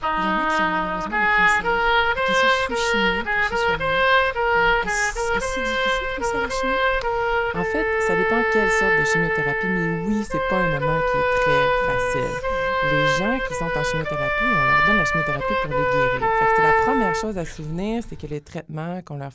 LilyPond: \new Staff \with { instrumentName = "oboe" } { \time 4/4 \tempo 4 = 111 dis'2 gis'4 ais'4 | c''4 ais'4 gis'8 ais'8 c''4 | ais'4 gis'8 ais'8 c''4. ais'8 | c''4 ais'4 a'2~ |
a'2. c''4 | b'2. c''4~ | c''4 b'4 d''2~ | d''8 c''8 b'4 a'2 | }